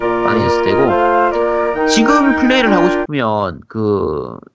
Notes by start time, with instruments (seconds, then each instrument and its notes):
0.00 bassoon A#2, clarinet F4, flute A#4 D5
0.43 bassoon A#3
0.65 flute D#5
0.87 bassoon A3, flute C5 F5
1.31 bassoon A#3, flute A#4 D5
1.73 bassoon D#3, clarinet D#4, flute G5
2.18 bassoon D#4
2.63 bassoon D4, clarinet F4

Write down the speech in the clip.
많으셨을 테고 지금 플레이를 하고 싶으면 그